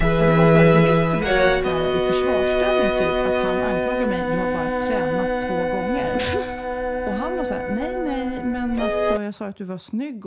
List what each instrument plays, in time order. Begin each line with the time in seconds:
0.00 cello E3, viola G#4, violin B4 E5
1.20 cello A#3, viola F#4, violin C#5 F#5
1.63 cello B3, violin B4 D#5
4.07 viola D#4, violin F#5
8.77 viola G#4, violin D#5